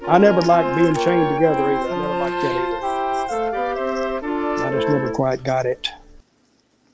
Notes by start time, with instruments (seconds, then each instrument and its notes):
0.00 bassoon C#4, clarinet F4, oboe A#4, flute G#5
0.48 bassoon C4, oboe C5
0.93 bassoon A#3, oboe C#5, flute G5
1.40 bassoon C4, clarinet E4, oboe C5
1.83 bassoon F3, clarinet F4
1.90 flute A5
2.37 bassoon F4
2.80 bassoon E4, clarinet G4, flute G5
3.28 bassoon A3, clarinet A4, flute F5
3.52 bassoon B3, clarinet G4, oboe D5
3.75 bassoon C4, oboe C5, flute E5
4.21 bassoon D4, clarinet F4, oboe A4, flute D5
4.68 bassoon A3, clarinet E4, flute C5